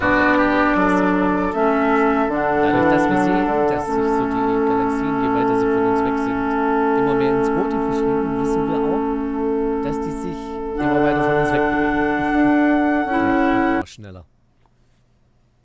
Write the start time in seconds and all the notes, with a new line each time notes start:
0.00 B3 D4 F#4 D5
0.37 G4
0.75 F#3 A4
1.53 A3 C#4 E5
2.27 D3 D4 F#5
2.70 E3
3.08 F#3
3.45 D3
3.84 A3 C#4 E5
10.75 D3 D4 F#5
12.32 D4
13.05 C#4 E4